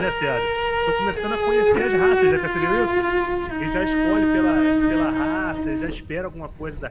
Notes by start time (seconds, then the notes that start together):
0.00 A#4
1.16 G#4
1.77 F#4
2.35 F4
3.50 D#4